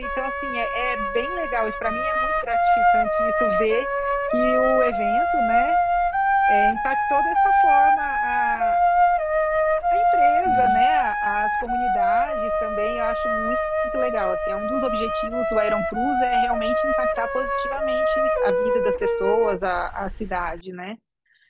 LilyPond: \new Staff \with { instrumentName = "flute" } { \time 4/4 \tempo 4 = 98 cis''2. dis''4 | f''4 dis''4 cis''4 dis''4 | f''2 g''4 gis''4 | g''4 gis''4 f''4 dis''4 |
f''4 fis''4 gis''4 fis''8 f''8 | dis''1~ | dis''4 e''4 fis''4 dis''4 | cis''4 dis''4 b'4 ais'4 | }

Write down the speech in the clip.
Então, assim, é, é bem legal. Isso para mim é muito gratificante isso ver que o evento, né, é, impactou dessa forma a, a empresa, Uhum. né, as comunidades também, eu acho muito, muito legal. Assim, é um dos objetivos do Iron Cruz é realmente impactar positivamente a vida das pessoas, a, a cidade, né?